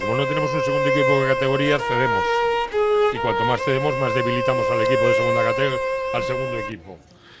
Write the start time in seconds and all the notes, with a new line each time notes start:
0.00 C5
1.78 A#4
2.72 G#4
3.15 A#4
3.57 C5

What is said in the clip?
Como no tenemos un segundo equipo de categoría, cedemos. Y cuanto más cedemos, más debilitamos al equipo de segunda categoría, al segundo equipo.